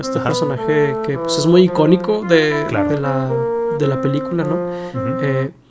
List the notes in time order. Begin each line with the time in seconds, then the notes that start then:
0.00 C4
0.27 B3
0.56 A3
1.12 E3
1.65 F3
2.21 F4
2.48 E4
2.73 D4
3.01 C4
3.28 A#3
3.80 C4
4.39 F3
4.92 C4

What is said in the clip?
Este personaje que pues, es muy icónico de, de, la, de la película, ¿no? Eh,